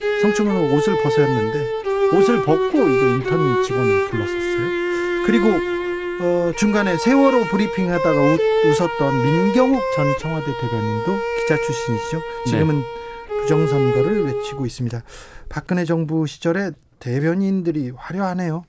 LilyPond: \new Staff \with { instrumentName = "violin" } { \time 4/4 \tempo 4 = 131 gis'4 a'2. | g'4. fis'8 g'4 fis'4 | g'4 f'2.~ | f'2~ f'16 ais'4.~ ais'16~ |
ais'4~ ais'16 c''4 a'4 ais'8.~ | ais'4~ ais'16 c''4 ais'4.~ ais'16~ | ais'1~ | ais'4 gis'2. | }